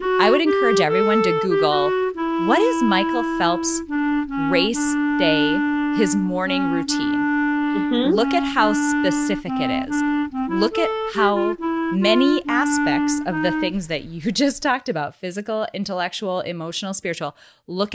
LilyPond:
\new Staff \with { instrumentName = "clarinet" } { \time 4/4 \tempo 4 = 140 fis'4 g'4 a'4. g'8 | fis'4 e'2.~ | e'4 d'4 cis'4 d'4~ | d'2. cis'4 |
d'2. cis'4 | d'2 c'4 d'4 | c'8 e'8 a'4 g'8 f'8 e'4 | f'4 d'2 dis'4 | }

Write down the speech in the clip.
I would encourage everyone to Google what is Michael Phelps' race day, his morning routine. Mm-hmm. Look at how specific it is. Look at how many aspects of the things that you just talked about physical, intellectual, emotional, spiritual look